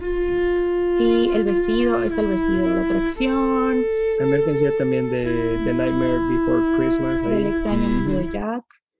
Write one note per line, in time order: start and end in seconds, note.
0.00 2.10 F4
2.10 3.15 E4
3.15 5.23 A4
5.23 8.39 E4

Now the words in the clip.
Oh y el vestido, está el vestido de la atracción. Hay mercancía también de The Nightmare Before Christmas. Ahí. Del extraño mundo de Jack.